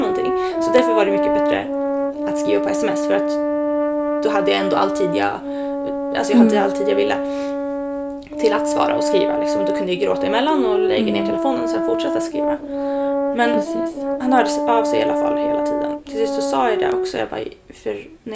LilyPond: \new Staff \with { instrumentName = "horn" } { \time 4/4 \tempo 4 = 112 fis'4 e'4 d'4 cis'4 | d'1~ | d'2 cis'2~ | cis'2.~ cis'8 d'8~ |
d'2~ d'8 cis'4 fis'8~ | fis'8 e'2~ e'8 d'8 cis'8~ | cis'4 d'8 e'8 cis'8 d'4.~ | d'2 cis'4 fis'4 | }